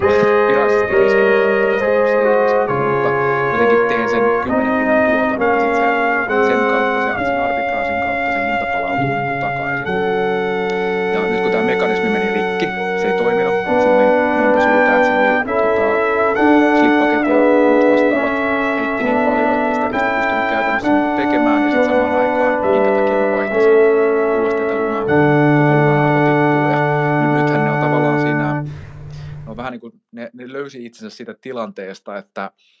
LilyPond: <<
  \new Staff \with { instrumentName = "trumpet" } { \time 4/4 \tempo 4 = 67 dis''2. cis''4~ | cis''4 dis''4 f''4 fis''4 | f''2. fis''4~ | fis''1~ |
fis''16 g''4 e''4 fis''4 e''8.~ | e''2~ e''16 g''4 fis''8.~ | fis''4~ fis''16 e''2~ e''8. | fis''1 | }
  \new Staff \with { instrumentName = "horn" } { \time 4/4 c''4 cis''4 c''4 gis'4 | ais'4 gis'2.~ | gis'2. a'4~ | a'2~ a'16 ais'4 b'8.~ |
b'4~ b'16 a'2 gis'8.~ | gis'16 a'2.~ a'8.~ | a'16 b'2 a'4.~ a'16~ | a'1 | }
  \new Staff \with { instrumentName = "trombone" } { \time 4/4 gis'4 ais'4 gis'8 fis'8 f'4~ | f'4 dis'4 cis'4 c'4 | cis'1~ | cis'2.~ cis'16 d'8.~ |
d'4~ d'16 e'4 d'4 b8.~ | b16 cis'4 d'4 e'4 d'8.~ | d'2~ d'16 cis'4.~ cis'16 | d'1 | }
  \new Staff \with { instrumentName = "tuba" } { \time 4/4 gis4 g4 gis4 cis4 | ais4 c'4 ais4 gis4 | cis'2 cis4 fis4~ | fis2.~ fis16 b8.~ |
b4~ b16 cis'4 d'4.~ d'16~ | d'16 cis'4 b4 cis'4 d'8.~ | d'16 b4 g4 a4.~ a16 | d1 | }
>>